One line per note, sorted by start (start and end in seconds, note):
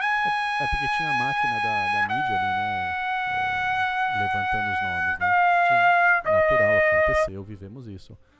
0.00 2.07 G#5
2.08 5.19 F#5
5.20 6.23 F5
6.24 7.28 D#5